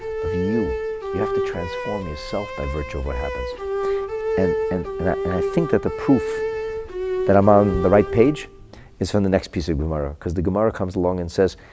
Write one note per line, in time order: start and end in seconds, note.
0.00 1.01 A4
1.01 1.52 G4
1.53 2.02 B4
2.02 3.04 C5
3.05 3.56 B4
3.57 4.08 G4
4.08 4.84 A4
4.84 5.86 G4
5.86 6.88 A4
6.89 7.40 F#4
7.42 8.45 G4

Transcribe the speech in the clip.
of you. You have to transform yourself by virtue of what happens. And, and, and, I, and I think that the proof that I'm on the right page is from the next piece of Gemara, because the Gemara comes along and says,